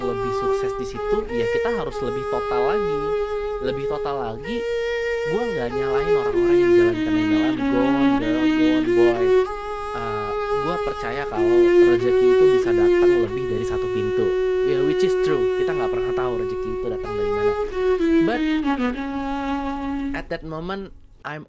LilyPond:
\new Staff \with { instrumentName = "viola" } { \time 4/4 \tempo 4 = 95 g'4. gis'8 ais'4 gis'4~ | gis'2. ais'4~ | ais'4 gis'4 f'4 dis'4 | cis'4 dis'4 f'8 fis'8 gis'4~ |
gis'2 f'4 fis'4 | f'4 fis'2.~ | fis'2. gis'4 | fis'8 e'8 dis'8 cis'16 b16 cis'2 | }